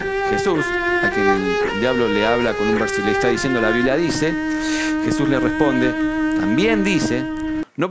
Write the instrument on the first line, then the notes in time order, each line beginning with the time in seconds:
cello
0.00 G4
0.57 F4
1.11 G4
1.36 G#4
1.68 A#4
2.48 G#4
2.79 G4
3.34 F4
3.89 D#4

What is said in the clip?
Jesús, a quien el, diablo le habla con un versículo, le está diciendo, la Biblia dice, Jesús le responde, también dice, no